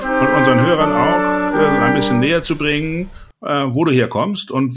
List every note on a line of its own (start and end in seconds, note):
0.00 0.76 C4
0.00 0.76 D#4
0.00 0.78 G4
0.00 0.76 C5
0.76 1.53 F#3
0.76 2.28 D4
0.76 1.52 A4
0.76 1.50 D5
1.50 2.31 G3
1.50 2.28 G4
1.50 2.26 A#4